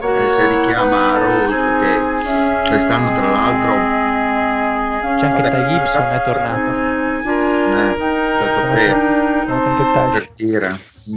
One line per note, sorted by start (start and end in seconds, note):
0.00 0.74 A#3
0.00 0.37 F#4
0.00 0.74 C#5
0.00 1.48 F#5
0.37 0.74 E4
0.75 1.49 B3
0.75 2.24 D#4
0.75 1.13 B4
1.13 1.49 A4
1.48 2.23 C4
1.48 7.23 G#4
1.48 2.22 G#5
2.23 2.97 C#4
2.23 2.99 C#4
2.23 2.98 E5
2.98 5.01 G#3
2.98 5.02 C4
2.98 5.01 D#5
5.01 6.48 C#4
5.01 6.50 C#4
5.01 6.47 F5
6.47 7.23 C4
6.47 7.24 D#4
6.47 7.95 G#5
7.23 7.98 D4
7.23 7.96 F4
7.23 9.47 A#4
7.96 10.18 D#4
7.96 8.89 D#4
7.96 9.47 G5
8.89 9.44 D4
9.46 10.18 C4
9.46 10.18 C5
9.46 10.18 A5